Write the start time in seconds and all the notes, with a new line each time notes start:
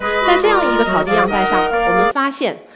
0.00 G#3 G#4 B4 D#5
0.22 F#4
0.41 F4 A#4 D5
0.83 F#3 F#4 D#5
1.05 F3 G#4 D5 F5
1.27 D#3 A#4 D#5 F#5
1.49 D#4
1.70 A#3 D5 F5
1.92 G#4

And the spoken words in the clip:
在这样一个草地样带上，我们发现